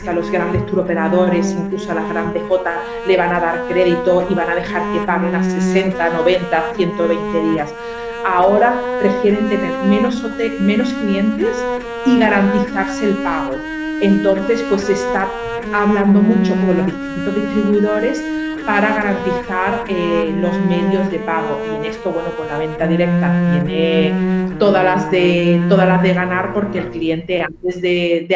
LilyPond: \new Staff \with { instrumentName = "cello" } { \time 4/4 \tempo 4 = 71 gis4 g4 gis4 ais4 | b4 ais8 gis8 fis4 b8 ais8 | gis4 ais4 b4 c'4 | cis'4. b8 ais8 b8 cis'4 |
dis'4 cis'8 b8 ais8 gis8 fis4 | cis'4 dis'4 cis'8 b8 ais8 gis8 | g4 a4 ais4 f4 | fis4 dis4 f4 ais,4 | }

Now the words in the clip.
que a los grandes turoperadores, incluso a las grandes J, le van a dar crédito y van a dejar que paguen a 60, 90, 120 días. Ahora prefieren tener menos, menos clientes y garantizarse el pago. Entonces, pues se está hablando mucho con los distintos distribuidores para garantizar eh, los medios de pago. Y en esto, bueno, pues la venta directa tiene todas las de, todas las de ganar porque el cliente antes de,